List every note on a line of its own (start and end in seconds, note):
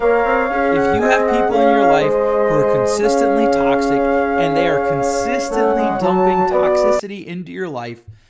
0.00 0.24 A#3
0.00 0.50 A#4
0.00 1.00 C#5
0.00 0.74 F5
0.24 0.49 C4
0.49 0.99 C#4
0.49 5.50 G#4
0.74 0.98 F#5
0.98 1.49 C4
0.98 1.50 D#5
0.98 1.23 G#5
1.26 1.51 F#5
1.49 1.99 C#4
1.49 1.99 C#5
1.49 1.99 F5
1.99 3.00 G#3
1.99 2.99 C5
1.99 2.99 D#5
3.00 5.50 C#4
3.00 6.50 C#5
3.00 5.51 F5
5.50 5.75 A3
5.50 5.99 C#4
5.50 6.01 F#5
5.77 5.99 G#3
5.99 6.49 F#3
5.99 6.99 F#4
5.99 6.51 A5
6.50 6.99 B3
6.50 6.99 B4
6.50 6.99 D5